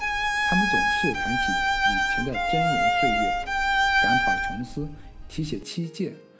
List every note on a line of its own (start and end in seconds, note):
0.00 1.14 G#5
1.14 2.29 G5
2.33 3.45 F5
3.45 4.61 G5